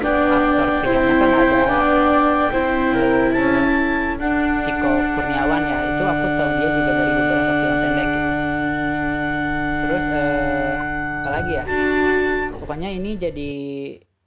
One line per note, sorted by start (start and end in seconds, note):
0.00 0.85 B3
0.00 0.83 D4
0.00 0.84 D5
0.00 3.32 G5
0.84 1.67 C4
0.84 1.68 E4
0.84 1.68 C5
1.67 2.50 B3
1.67 2.51 D4
1.67 2.51 D5
2.52 3.35 C4
2.52 4.18 E4
2.52 2.93 C5
2.93 3.34 A#4
3.32 4.18 C#4
3.32 12.51 A4
3.32 4.15 A5
4.18 5.85 D4
4.18 11.65 D4
4.18 11.66 F#5
5.85 11.68 D3
11.65 12.52 D4
11.65 12.49 F#4
11.65 12.50 A5